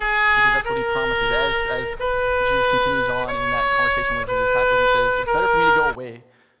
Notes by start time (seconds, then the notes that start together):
0.00 G#4
0.64 A#4
1.99 B4
3.27 C#5
4.27 B4
5.26 A#4